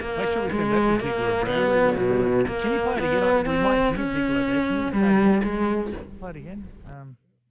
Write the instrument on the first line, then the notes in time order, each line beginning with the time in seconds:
cello
0.00 A#3
0.51 G#3
0.99 A#3
1.46 B3
1.96 B2
2.47 A#3
2.99 B3
3.45 C4
3.96 C#4
4.92 G3
5.43 G#3